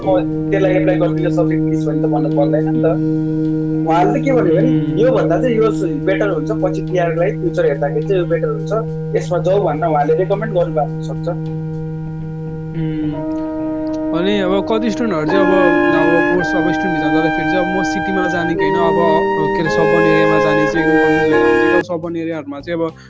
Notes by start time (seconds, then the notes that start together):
0.00 D#3 D#4 A#4 G5
13.12 D#4
15.28 D4 F4 G#5
16.38 D#4 G5
18.53 G3 A#5
19.63 G#3 C5 G#5
20.73 D#4 A#4 G5
21.29 F4 G#5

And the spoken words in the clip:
म त्यसलाई एप्लाई गरिदिनु सब्जेक्ट प्लिज भने त भन्नु पर्दैन नि त। उहाँले त के भन्यो भने योभन्दा चाहिँ यो बेटर हुन्छ। पछि पिआरलाई फ्युचर हेर्दाखेरि चाहिँ यो बेटर हुन्छ। यसमा जाऊ भनेर उहाँले रेकमेन्ड गर्नुभएको हुनसक्छ अनि अब कति स्टुडेन्टहरू चाहिँ अब अब कोर्स अब स्टुडेन्ट भिजा जाँदाखेरि चाहिँ अब म सिटीमा जाने कि होइन अब के अरे सबन एरियामा जाने चाहिँ एकदम कन्फ्युज भएर हुन्छ क्या। अब सबन एरियाहरूमा चाहिँ अब